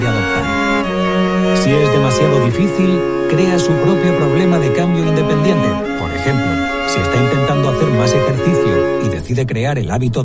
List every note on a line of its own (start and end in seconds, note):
0.00 0.44 A#3
0.00 0.87 C#4
0.00 1.67 C#5
0.00 0.42 F#5
0.42 0.84 G#3
0.42 0.82 F5
0.82 1.67 F#3
0.82 1.67 A#4
0.82 2.49 D#5
1.67 2.50 G#3
1.67 2.09 G#4
1.67 2.51 C5
2.09 2.51 F#4
2.51 5.02 C#3
2.51 4.98 F4
2.51 6.68 G#4
2.51 5.01 C#5
4.98 5.84 G#3
4.98 5.82 C4
4.98 5.84 D#5
5.84 7.51 C#4
5.84 6.68 C#4
5.84 7.51 F5
6.68 7.51 G#4
6.68 7.93 C#5
7.51 8.32 G#3
7.51 8.35 F#4
7.51 8.35 D#5
7.95 8.35 C5
8.32 9.16 C#3
8.32 9.19 F4
8.32 9.18 G#4
8.32 9.20 C#5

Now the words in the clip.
de adoptar. Si es demasiado difícil, crea su propio problema de cambio independiente. Por ejemplo, si está intentando hacer más ejercicio y decide crear el hábito